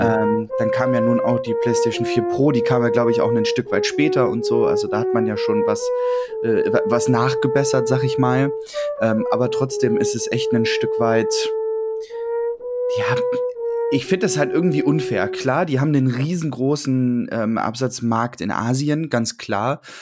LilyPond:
\new Staff \with { instrumentName = "horn" } { \time 4/4 \tempo 4 = 124 ais'4 c''2 ais'4 | f'4 ais'2~ ais'8 gis'8 | fis'4 gis'4 fis'4 ais'4 | b'4 a'2.~ |
a'2 d''8 cis''8 b'8 a'8 | gis'4 a'2.~ | a'4 ais'4 b'2 | ais'4 fis'2. | }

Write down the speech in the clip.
Ähm, dann kam ja nun auch die PlayStation 4 Pro. Die kam ja, glaube ich, auch ein Stück weit später und so. Also da hat man ja schon was, äh, was nachgebessert, sag ich mal. Ähm, aber trotzdem ist es echt ein Stück weit ja, ich finde das halt irgendwie unfair. Klar, die haben den riesengroßen ähm, Absatzmarkt in Asien, ganz klar.